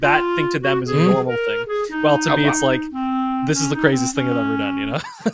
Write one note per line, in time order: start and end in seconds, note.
0.01 0.60 F4
0.60 0.81 F#4
0.85 1.25 G#4
1.25 1.67 A#4
1.67 1.87 G#4
1.88 2.91 D#4
2.91 3.52 C4
3.52 3.72 C#4
3.72 3.91 D#4
3.91 4.12 C4
4.13 4.96 C#4